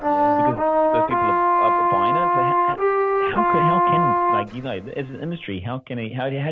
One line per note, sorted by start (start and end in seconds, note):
0.00 0.56 D4
0.57 1.10 D#4
1.10 2.77 F4
2.78 3.33 G4
3.35 4.46 F4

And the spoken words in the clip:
Yeah. Because those people are, are buying it. So how, how can how can like you know as an industry how can he, how, how